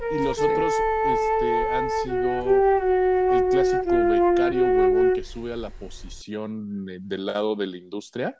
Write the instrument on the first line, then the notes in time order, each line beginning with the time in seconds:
flute
0.00 A#4
0.36 A4
2.06 F#4
2.45 G4
2.79 F#4
3.84 F4
4.50 F#4